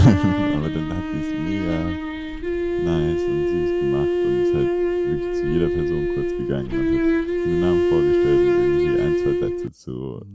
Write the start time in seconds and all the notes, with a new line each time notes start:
0.00 D4
0.61 D#4
2.42 F4
6.72 E4
7.26 F4